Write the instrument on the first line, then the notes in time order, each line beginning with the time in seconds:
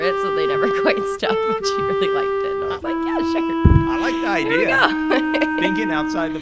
clarinet
0.00 G4
1.22 A4
1.60 G4
2.82 E4
4.79 D#4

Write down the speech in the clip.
it, so they never quite stuck. But she really liked it, and I was ah. like, "Yeah, sure." I like the idea. go. Thinking outside the